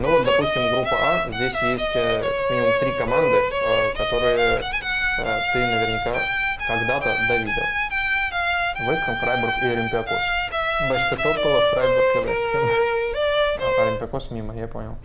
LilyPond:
\new Staff \with { instrumentName = "violin" } { \time 4/4 \tempo 4 = 137 b'8 cis''8 dis''4 e''4 fis''8 e''8 | dis''4 cis''2 b'4 | cis''4 dis''4 f''8 fis''16 gis''16 fis''4 | f''2 g''4 gis''4 |
g''4 gis''4 g''4 f''4 | g''2. f''4 | e''4 f''8 e''8 d''4 c''4 | ais'2 d''4 c''4 | }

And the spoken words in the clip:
Ну вот, допустим, группа А, здесь есть э, как минимум три команды, которые ты наверняка когда-то довидел. Вест Хэм, Фрайбург и Олимпиакос. Бачка Топола, Фрайбург и Вест Хэм. А, Олимпиакос мимо, я понял.